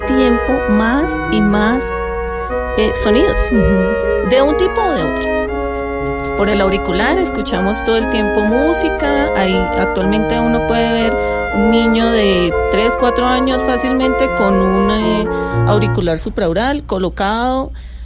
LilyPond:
<<
  \new Staff \with { instrumentName = "trumpet" } { \time 4/4 \tempo 4 = 120 dis''2 fis''4 cis''4~ | cis''4 dis''2.~ | dis''4 cis''4 dis''4 f''4~ | f''2. g''4 |
gis''4 g''4 f''2 | g''2 f''2 | dis''4 f''4 cis''4 dis''4 | f''4 cis''4 c''8 ais'4. | }
  \new Staff \with { instrumentName = "horn" } { \time 4/4 b'2. ais'4~ | ais'4 b'2 cis''4~ | cis''8 b'8 ais'4 gis'2~ | gis'2. ais'4 |
gis'4 ais'8 g'8 c''4 ais'4~ | ais'2 c''4 ais'4 | c''2~ c''8 ais'8 a'8 ais'8 | c''4. ais'8 a'4 f'4 | }
  \new Staff \with { instrumentName = "trombone" } { \time 4/4 gis'4 fis'2.~ | fis'2 gis'4 ais'4~ | ais'8 gis'4 fis'8 e'8 dis'8 cis'4~ | cis'1 |
dis'2. d'4 | dis'2. d'4 | g'4 f'2 fis'4 | f'2 dis'8 cis'4. | }
  \new Staff \with { instrumentName = "tuba" } { \time 4/4 gis8 ais8 b4 dis8 e8 fis4~ | fis4 b8 ais8 gis4 g4 | gis4 ais4 c'4 cis'4 | cis4 cis'4 c'4 ais4 |
c'4 ais4 gis4 ais4 | dis2 gis4 ais4~ | ais4 a4 ais8 cis'8 c'8 ais8 | a8 f8 ais4 f4 ais,4 | }
>>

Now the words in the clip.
tiempo más y más eh, sonidos, de un tipo o de otro. Por el auricular escuchamos todo el tiempo música, ahí actualmente uno puede ver un niño de 3, 4 años fácilmente con un eh, auricular supraural colocado